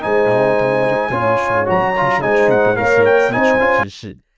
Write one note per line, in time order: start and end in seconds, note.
0.00 1.10 G#3
0.00 1.10 D#4
0.00 1.11 C5
0.00 1.67 G#5
1.10 1.65 C#4
1.10 1.65 F4
1.10 2.21 C#5
1.65 2.22 F#3
1.65 1.93 F#4
1.65 2.22 A#5
1.96 2.20 F4
2.20 2.77 G#3
2.20 2.75 D#4
2.20 2.77 C5
2.20 2.49 G#5
2.50 2.76 F#5
2.76 3.34 A#3
2.76 3.31 A#4
2.76 3.32 C#5
2.76 3.04 F5
3.05 3.32 G5
3.32 3.59 C4
3.32 3.59 D#4
3.32 3.83 C5
3.32 3.83 G#5
3.59 3.83 C#4
3.59 3.83 F4